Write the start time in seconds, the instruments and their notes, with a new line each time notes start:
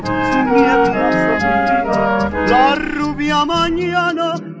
0.00 bassoon G#3, clarinet D#4, oboe C5, flute G#5
0.45 bassoon A#3, clarinet C#4, oboe A#4, flute F#5
0.92 bassoon C4, clarinet D#4, oboe G#4, flute D#5
1.37 clarinet C#4, bassoon C#4, flute F5
1.83 bassoon G3, clarinet A#3, oboe A#4, flute D#5
2.06 flute C#5
2.30 bassoon G#3, clarinet D#4, oboe G#4, flute B4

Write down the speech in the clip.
su niebla sombría, la rubia mañana